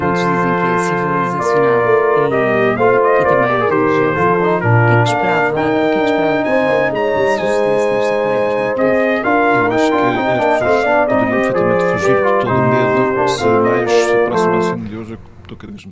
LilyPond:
<<
  \new Staff \with { instrumentName = "trumpet" } { \time 4/4 \tempo 4 = 130 c''2. d''4~ | d''4 dis''4 f''8 dis''8 d''4 | c''2 ais'4 f''4 | g''2 gis''4 ais''4 |
gis''2. dis''4 | f''4 g''2 f''4 | dis''4 d''2 c''4~ | c''4 f''8 dis''8 d''4 c''4 | }
  \new Staff \with { instrumentName = "horn" } { \time 4/4 a'2. ais'4~ | ais'2 c''4. ais'8~ | ais'4 a'4 f'4 ais'4~ | ais'2 c''4 cis''4 |
c''1 | ais'2 dis''4. d''8~ | d''8 c''4. b'4 g'4~ | g'4 f'2. | }
  \new Staff \with { instrumentName = "trombone" } { \time 4/4 f'1~ | f'4 g'4 f'4. g'16 gis'16 | g'4 f'8 dis'8 d'2 | dis'1~ |
dis'2. gis'4 | f'4 dis'8 f'8 dis'8 d'8 c'8 d'8 | dis'8 g'8 gis'4 g'8 f'8 dis'4~ | dis'8 d'8 c'4 ais4 a4 | }
  \new Staff \with { instrumentName = "tuba" } { \time 4/4 f2. ais4 | a4 g4 a4 ais4 | dis4 f4 ais,4 ais4 | dis'4 d'4 c'8 ais8 gis8 g8 |
gis2. c'4 | d'4 dis'8 d'8 c'8 ais8 a8 b8 | c'4 f4 g4 c4 | c'8 ais8 a4 ais4 f4 | }
>>